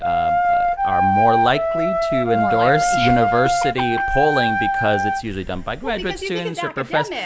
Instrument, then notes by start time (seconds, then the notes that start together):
flute
0.00 F5
0.76 G5
1.52 E5
2.24 F5
3.76 G5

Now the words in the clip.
uh, uh, are more likely to endorse likely. university polling because it's usually done by Well, graduate think students or professors.